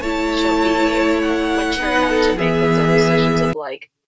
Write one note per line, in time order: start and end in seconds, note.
0.00 1.76 A3
0.00 1.78 E4
0.00 1.77 C#5
0.00 1.19 A5
1.21 2.38 F#5
1.76 2.35 B3
1.76 2.37 D#4
1.76 2.09 B4
2.09 2.36 A4
2.36 3.53 E3
2.36 3.53 B3
2.36 3.53 G#4
2.36 3.53 E5